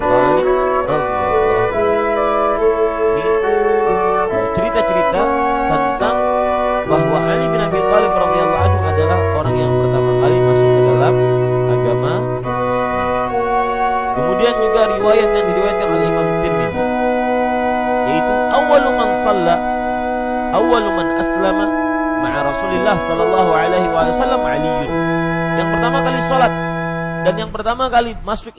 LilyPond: <<
  \new Staff \with { instrumentName = "flute" } { \time 4/4 \tempo 4 = 70 b'8 cis''8 d''4 e''8 d''8 cis''4~ | cis''8 d''8 e''4 fis''4 d''4 | e''4 d''4 cis''4 b'4~ | b'2~ b'8 dis''4 fis''8~ |
fis''8 dis''4 e''2 fis''8~ | fis''1 | gis''2. fis''4~ | fis''4 gis''2. | }
  \new Staff \with { instrumentName = "viola" } { \time 4/4 fis'4 b'2 a'4~ | a'4. b'8 cis''4 b'4~ | b'4 ais'8 b'8. ais'8. fis'4~ | fis'2~ fis'8 b'4 cis''8~ |
cis''8 b'2.~ b'8~ | b'1~ | b'2 cis''2 | b'1 | }
  \new Staff \with { instrumentName = "trombone" } { \time 4/4 d'8 e'8 fis'4 e'2 | fis'4 e'4 cis'4 fis'4 | g'4 fis'4. e'8 dis'4~ | dis'2~ dis'8 fis'4.~ |
fis'4. gis'2 dis'8~ | dis'1 | e'1 | dis'4 e'2. | }
  \new Staff \with { instrumentName = "tuba" } { \time 4/4 b4. a8 gis4 a4 | gis8 fis8 cis'4 ais4 b4 | e4 fis4 fis,4 b,4~ | b,2~ b,8 b4 ais8~ |
ais8 b8 a8 gis8 fis8 e4 b8~ | b1 | e'4 dis'4 cis'8 b8 a4 | b4 e2. | }
>>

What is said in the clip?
Talib radhiyallahu anhu. Ini eh, cerita-cerita tentang bahwa Ali bin Abi Thalib radhiyallahu anhu adalah orang yang pertama kali masuk ke dalam agama Islam. Kemudian juga riwayat yang diriwayatkan oleh Imam Tirmidzi yaitu awwalu man shalla awwalu man aslama ma'a Rasulillah sallallahu alaihi wasallam Aliun. Yang pertama kali salat dan yang pertama kali masuk